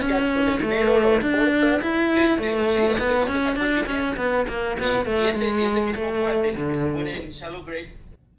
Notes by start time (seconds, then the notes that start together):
0.00 C#4
0.61 A3
1.21 D4
1.81 E4
2.38 A3
2.99 B3
3.27 C#4
3.56 D4
3.86 C#4
4.16 B3
4.47 A#3
4.79 B3
5.05 A3
5.34 G#3
5.95 A3
6.54 D3